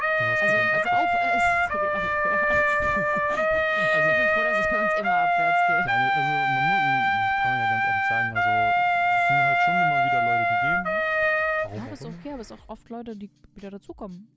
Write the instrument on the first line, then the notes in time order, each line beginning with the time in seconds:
trumpet
0.00 D#5
0.85 F5
1.69 D5
3.36 D#5
5.03 F5
5.87 G5
8.34 F5
10.84 D#5